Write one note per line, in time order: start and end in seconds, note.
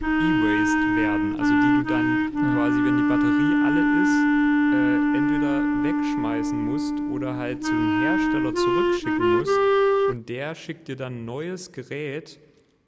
0.01 1.38 D#4
1.38 1.83 D4
1.83 2.29 D#4
2.32 7.61 D4
7.61 8.52 D#4
8.52 8.99 F4
9.01 9.18 D#4
9.18 9.42 F4
9.44 10.13 G4